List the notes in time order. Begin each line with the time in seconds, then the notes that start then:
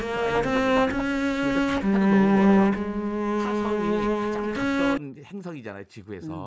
0.00 A#3
0.43 C4
0.90 C#4
1.82 G3
2.74 G#3
4.55 C#4